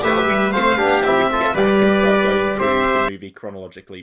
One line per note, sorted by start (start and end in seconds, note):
0.00 0.28 A3
0.00 0.52 G4
0.00 0.52 B4
0.00 0.51 E5
0.28 0.54 G3
0.51 0.80 A3
0.51 0.76 C4
0.51 0.77 C5
0.51 1.03 F5
0.76 1.01 B3
0.76 1.02 D4
0.76 1.29 G4
1.01 1.53 C4
1.01 1.30 E4
1.01 1.55 E5
1.31 1.55 F4
1.31 1.53 A4
1.53 2.58 G3
1.53 3.09 G4
1.53 2.57 B4
1.53 2.58 D5
2.58 3.09 C4
2.58 3.09 C5
2.58 3.09 E5